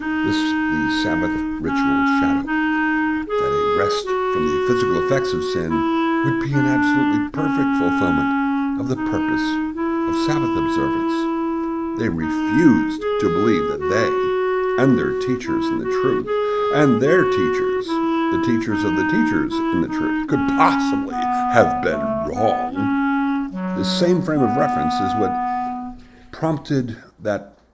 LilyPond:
\new Staff \with { instrumentName = "clarinet" } { \time 4/4 \tempo 4 = 74 dis'2 cis'4 dis'4 | gis'4 fis'2 e'4 | d'4 cis'2 dis'4 | e'2. dis'4 |
gis'4 fis'2 e'8 fis'8 | gis'4 fis'4 e'4 dis'4 | e'8 dis'8 cis'4 b4 a8 b8 | cis'4 fis4 b2 | }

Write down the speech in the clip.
the Sabbath ritual shadow, that a rest from the physical effects of sin would be an absolutely perfect fulfillment of the purpose of Sabbath observance. They refused to believe that they and their teachers in the truth, and their teachers, the teachers of the teachers in the truth, could possibly have been wrong. The same frame of reference is what prompted that